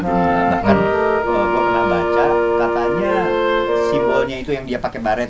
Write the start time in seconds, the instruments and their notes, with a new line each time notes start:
0.00 bassoon F3, clarinet C4, flute F5
0.06 oboe A4
0.62 bassoon G3, clarinet G4, oboe A#4, flute D#5
0.91 bassoon A3
1.23 bassoon A#3, clarinet F4, flute D5
3.03 bassoon A3, oboe C5, flute C5
3.66 bassoon A#3, flute D5
3.98 oboe A#4